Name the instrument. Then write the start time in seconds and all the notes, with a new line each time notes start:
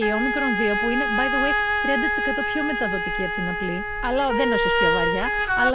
oboe
0.00 G#4
4.28 A#4
5.23 G#4
5.47 F#4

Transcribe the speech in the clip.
η Omicron 2, που είναι, by the way, 30% πιο μεταδοτική από την απλή, αλλά δεν νοσείς πιο βαριά, αλλά